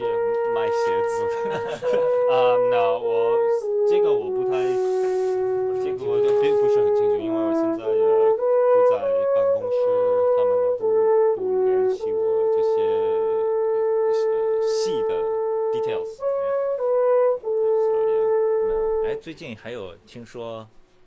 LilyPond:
\new Staff \with { instrumentName = "horn" } { \time 4/4 \tempo 4 = 100 ais'2. b'4~ | b'4 ais'4 gis'4 fis'4~ | fis'2 gis'2 | e'4 a'4 b'4 cis''4 |
b'2 a'4 fis'4 | a'1~ | a'2. cis''4 | b'4 a'2. | }